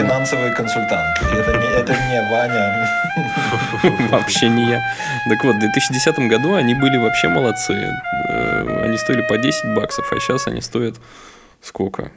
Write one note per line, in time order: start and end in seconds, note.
0.00 0.62 E5
0.64 1.22 F5
1.22 1.84 D5
1.88 2.48 G5
2.48 3.09 F5
3.09 3.67 G5
3.67 4.29 G#5
4.33 4.95 G5
4.97 5.58 G#5
5.58 5.89 G5
5.92 6.79 G#5
6.79 7.40 F5
7.40 8.02 F#5
8.03 8.65 F5
8.66 9.89 D#5
9.89 10.51 C#5